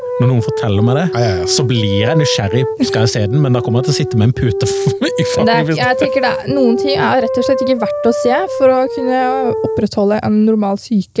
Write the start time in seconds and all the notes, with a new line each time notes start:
0.00 B4
0.35 A4
0.72 G4
1.02 F#4
1.74 B4
2.44 A4
2.79 G4
3.11 F#4
4.34 G4
5.00 B4
5.74 C5
6.43 G4
7.08 C5
7.77 D5
8.46 C5
8.82 A#4
9.17 A4